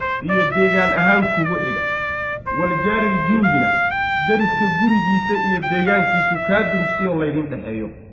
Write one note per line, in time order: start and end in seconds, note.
0.00 0.24 C5
0.28 0.51 D5
0.51 0.96 E5
0.96 1.21 F5
1.21 1.44 E5
1.44 2.41 D5
2.46 3.42 C5
3.42 3.90 F5
3.90 4.39 G5
4.39 4.88 A5
4.88 5.34 A#5
5.34 5.58 A5
5.61 5.86 G5
5.86 6.35 F5
6.35 7.08 E5